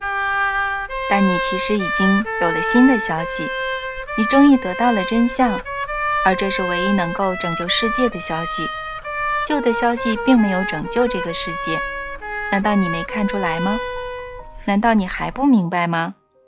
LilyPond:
\new Staff \with { instrumentName = "oboe" } { \time 4/4 \tempo 4 = 133 g'2 c''2 | d''4 a'2 c''4~ | c''4 d''4 c''2 | b'8 cis''8 d''4 c''2 |
e''4 d''4 dis''2 | d''4 ais'4 c''8 ais'8 gis'4 | ais'8 b'8 cis''2 gis'4 | cis''4 b'2. | }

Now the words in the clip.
但你其实已经有了新的消息，你终于得到了真相，而这是唯一能够拯救世界的消息。旧的消息并没有拯救这个世界，难道你没看出来吗？难道你还不明白吗？